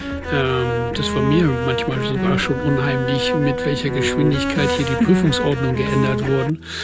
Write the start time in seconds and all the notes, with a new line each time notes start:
0.00 C#4
0.24 B3
0.46 A#3
0.95 G#3
1.43 A#3
1.94 G#3
2.14 F#3
2.42 B3
3.86 B2
4.33 C#4
4.56 B3
4.79 A#3
5.03 F#3
5.28 B3
5.52 A#3
5.74 G#3
6.27 A#3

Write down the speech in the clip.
ähm, das war mir manchmal sogar schon unheimlich, mit welcher Geschwindigkeit hier die Prüfungsordnung geändert wurden.